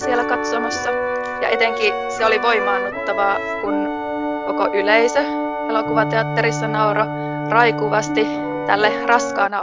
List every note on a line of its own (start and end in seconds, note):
0.00 0.72 D4
0.00 2.92 F#4
0.00 0.73 A4
0.00 1.47 D5
0.72 1.46 B3
0.72 1.46 B4
1.46 2.19 A#3
1.46 2.19 C#5
1.46 2.18 F#5
2.18 2.92 B3
2.18 2.91 B4
2.18 2.91 D5
2.91 3.63 C#4
2.91 3.66 E4
2.91 8.40 A4
2.91 3.65 E5
3.63 5.82 D4
3.63 8.78 D4
3.63 9.47 F#5
5.85 8.05 D3
8.06 8.79 D4
8.41 8.77 B4
8.79 9.47 A#3
8.79 9.47 C#4
8.79 9.47 C#5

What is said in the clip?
siellä katsomassa. Ja etenkin se oli voimaannuttavaa, kun koko yleisö elokuvateatterissa nauro raikuvasti tälle raskaana